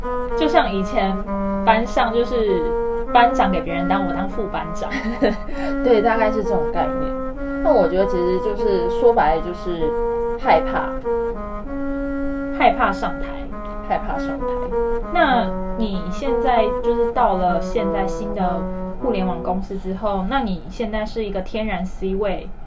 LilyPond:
\new Staff \with { instrumentName = "bassoon" } { \time 4/4 \tempo 4 = 98 b8 ais8 gis4 g4 gis4 | ais4 c'4 cis'4 gis4~ | gis4 cis'4 c'8 ais8 c'4 | cis'4 b4 ais4 gis4 |
ais4 c'4 ais8 gis8 cis'4~ | cis'2 gis4 cis'8 b8 | ais8 gis8 fis4 gis8 ais8 b8 ais8 | gis8 fis8 e4 fis4 b,4 | }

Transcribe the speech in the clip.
就像以前班上就是班长给别人当，我当副班长。对，大概是这种概念。那我觉得其实就是说白了就是害怕，害怕上台。害怕上台。那你现在就是到了现在新的 互联网公司之后，那你现在是一个天然 C 位